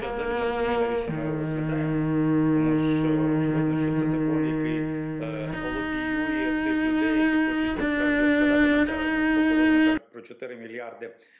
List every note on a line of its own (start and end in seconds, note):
0.00 1.09 A#3
1.09 5.53 D#3
5.53 7.75 D#4
7.80 8.86 D4
8.86 9.97 D#4